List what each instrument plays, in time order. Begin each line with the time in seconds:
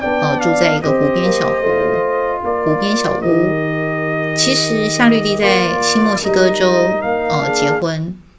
0.00 tuba B3, trombone D4, horn D5, trumpet G5
0.40 trumpet F5
0.81 tuba C4, trombone G4, horn C5, trumpet D#5
1.23 tuba A#3
1.60 tuba A3, trombone F4
2.41 tuba A#3, horn A#4, trumpet D5
3.21 tuba D#3, trombone G4, trumpet D#5
5.41 tuba A#3, trombone F4, trumpet D5
6.22 tuba G3, trombone D#4, trumpet D#5
7.01 tuba A#3, trumpet F5
7.39 trombone D4, horn G#4